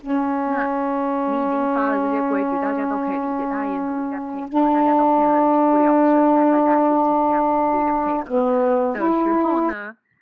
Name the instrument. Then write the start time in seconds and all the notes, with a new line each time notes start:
saxophone
0.00 C#4
4.49 D4
8.26 B3
8.97 E4